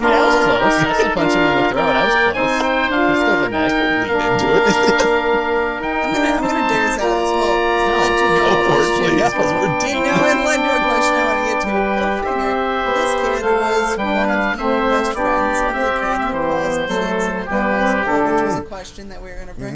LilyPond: <<
  \new Staff \with { instrumentName = "oboe" } { \time 4/4 \tempo 4 = 103 ais'2 f''4 g''4 | gis''8 g''8 f''4 g''4 f''4~ | f''2 g''4 a''4 | ais''1 |
g''1~ | g''4 e''2 f''4 | g''8 f''8 e''4 d''4 e''8 d''16 e''16 | c''2 b'4 a'4 | }
  \new Staff \with { instrumentName = "oboe" } { \time 4/4 f'4 g'8 a'8 ais'4 d''4 | c''4. ais'2~ ais'8~ | ais'2. c''4 | d''1~ |
d''4 c''4 d''2 | b'4 c''2. | b'4 c''4 g'2~ | g'4 a'4 g'2 | }
  \new Staff \with { instrumentName = "saxophone" } { \time 4/4 d'4 dis'4 f'4 ais'4 | dis'4 f'4 dis'4 d'4~ | d'2 dis'2 | f'1 |
d'4 e'4 d'2 | g'2. a'4 | d'4 c'4 d'4 c'4~ | c'8 b8 a4 b8 c'8 d'4 | }
  \new Staff \with { instrumentName = "bassoon" } { \time 4/4 ais4 dis'4 d'4 c'8 ais8 | c'4 d'4 dis'4 ais4~ | ais2 dis'8 d'8 c'4 | ais1 |
b4 c'4. b4. | g4 c'4 b4 a4 | g4 a4 b4 c'4 | e4 fis4 g4 d4 | }
>>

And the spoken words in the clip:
mean, I was close. I said punch him in the throat. I was close. God. It's still the neck. Don't lead into it. I'm gonna I'm gonna dig us out of this hole because it No. led to a Go for it, question. please, because we're And deep. no, it led to a question I want to get to. Go figure. This kid was one of the best friends of the kid who caused the incident at my school, which Mm. was a question that we were gonna bring